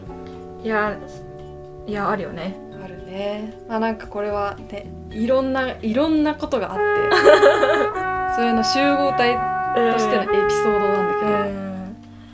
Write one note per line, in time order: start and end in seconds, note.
0.00 6.74 F#4
6.74 7.92 G#4
7.94 10.26 F#4
10.26 11.44 G#4